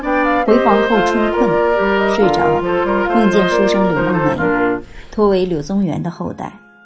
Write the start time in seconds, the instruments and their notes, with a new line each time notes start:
0.00 bassoon B3, clarinet D4, oboe D5, flute G5
0.24 flute F5
0.45 bassoon C4, clarinet G4, oboe C5, flute D#5
0.67 bassoon A#3
0.90 bassoon A3, clarinet F4, flute F5
1.13 flute D#5
1.31 bassoon A#3, oboe A#4, flute D5
1.74 bassoon G3, clarinet G4
1.98 flute D#5
2.17 bassoon D3, clarinet F4, flute F5
2.41 bassoon D#3
2.61 bassoon F3, oboe A4, flute C5
2.84 bassoon G3, oboe A#4
3.04 bassoon A3, oboe C5, flute F5
3.29 bassoon F3, flute D#5
3.49 bassoon A#3, flute D5
3.72 oboe A#4
3.91 bassoon F3, clarinet D#4, flute C5
4.13 oboe A4
4.37 bassoon A#2, clarinet D4, oboe F4, flute A#4